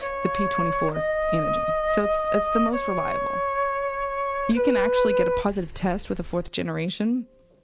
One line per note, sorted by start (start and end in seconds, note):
0.00 0.91 C#5
0.92 2.71 D#5
2.71 4.53 C#5
4.54 5.45 B4